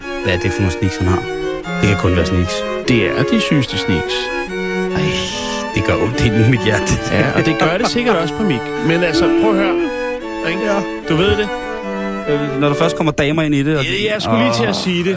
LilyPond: <<
  \new Staff \with { instrumentName = "violin" } { \time 4/4 \tempo 4 = 147 gis''2 fis''2 | f''4 dis''2 cis''4~ | cis''4 fis''4 gis''4 fis''4 | a''2. fis''8 g''8 |
a''4 g''2 fis''4~ | fis''1 | gis''4 a''2 fis''4~ | fis''4 e''2 d''4 | }
  \new Staff \with { instrumentName = "violin" } { \time 4/4 cis''8 b'8 ais'2~ ais'8 c''8 | cis''2 c''4 gis'4~ | gis'4 ais'4 b'4 ais'4 | cis''4 d''4 cis''4 a'4 |
d''2 cis''4 a'4~ | a'1 | b'4 cis''2 a'4 | b'2 a'8 g'8 fis'4 | }
  \new Staff \with { instrumentName = "viola" } { \time 4/4 f'2 dis'8 f'8 fis'4 | gis'4 ais'4 gis'8 fis'8 f'4~ | f'8 dis'8 cis'8 fis'4 f'8 fis'4~ | fis'4 b4 e'4 d'8 e'8 |
fis'4 e'8 d'8 e'4 d'4~ | d'1~ | d'4 e'2 d'4~ | d'2 cis'4 a4 | }
  \new Staff \with { instrumentName = "cello" } { \time 4/4 cis'4 d'4 dis'4 dis4 | f4 fis4 gis4 cis4 | cis'8 b8 ais4 b8 cis'8 fis4~ | fis4 gis4 a4 d'4 |
fis8 g8 a2 d4~ | d2 d'4 c'4 | b4 a2 d'8 cis'8 | b8 a8 g4 a4 d4 | }
>>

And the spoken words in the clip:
Hvad er det for nogle sneaks, han har? Det kan kun være sneaks. Det er de sygeste sneaks. Ej, det gør ondt i mit hjerte. Ja, og det gør det sikkert også på mig. Men altså, prøv at høre. Ikke? Ja. Du ved det. Når der først kommer damer ind i det... Og Ja, Jeg skulle lige til at sige det.